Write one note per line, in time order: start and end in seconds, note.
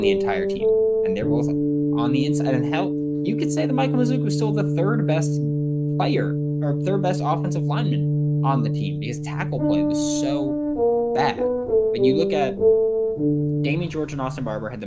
0.00 0.59 G3
0.59 1.19 A3
1.21 9.58 D3
9.58 10.75 D4
10.75 11.35 A#3
11.37 11.67 B3
11.68 11.96 A3
11.96 12.56 G3
12.58 13.16 A3
13.16 13.76 D3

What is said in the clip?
the entire team. And they're both on the inside. And hell, you could say that Michael Mazzccua was still the third best player or third best offensive lineman on the team because tackle play was so bad. But you look at Damieon George and Austin Barber had the